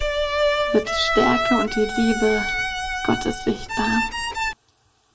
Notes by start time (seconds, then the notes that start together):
0.00 D5
0.85 E5
1.67 F#5
3.68 A5
4.11 A#5
4.34 A5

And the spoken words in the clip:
wird die Stärke und die Liebe Gottes sichtbar.